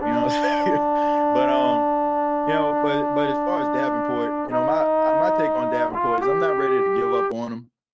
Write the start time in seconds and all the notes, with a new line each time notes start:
0.00 D4
4.50 D#4
5.94 F4
6.21 G4